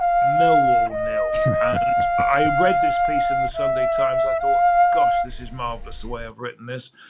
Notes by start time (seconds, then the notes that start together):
0.00 F5
0.89 D#5
1.74 F5
3.53 E5
4.39 F5